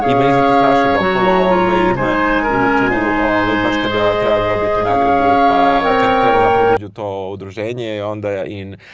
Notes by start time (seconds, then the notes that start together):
0.00 C#4 G#4 C#5 F5
0.99 F#3 F#4 A#5
1.48 F4
1.95 G#3 D#4 C5 G#5
2.43 C#4 A#4
2.90 D#4 C5
3.88 G#4 D#5
4.84 C#4 C#5 F5
5.81 C4 A#4 G5
6.31 A#3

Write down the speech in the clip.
I meni se to strašno dopalo, ovaj, ima, ima tu, ovaj, baš kada treba da dobije tu nagradu, pa kada treba zapravo da uđe u to udruženje, onda in